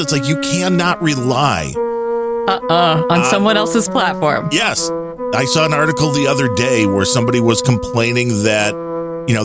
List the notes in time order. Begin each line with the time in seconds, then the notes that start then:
0.02 C#4
0.84 G#3
1.73 A#3
2.59 B3
3.44 E3
3.84 F#3
4.27 G#3
4.75 E3
5.15 B3
8.57 E3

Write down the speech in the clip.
It's like you cannot rely. uh-uh, on Uh, someone else's platform. Yes. I saw an article the other day where somebody was complaining that, you know,